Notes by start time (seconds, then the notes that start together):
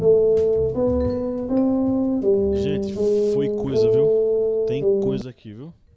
0.00 A3
0.74 B3
1.48 C4
2.22 G3
2.95 G#3
3.71 A3
4.81 G3